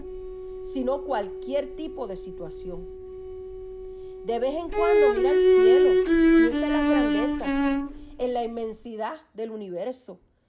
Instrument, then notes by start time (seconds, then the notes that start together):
viola
0.00 F#4
4.72 G#4
5.16 F#4
6.06 E4
6.51 D4
7.43 C#4